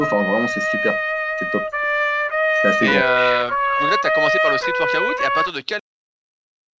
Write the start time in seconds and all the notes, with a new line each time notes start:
0.00 D#5
1.72 D5
2.30 D#5
2.86 B4
3.49 C#5
4.03 D#5
4.61 B4
5.18 C#5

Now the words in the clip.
Enfin, vraiment, c'est super. C'est top. C'est assez et euh, donc là, tu as commencé par le street workout. Et à partir de quel.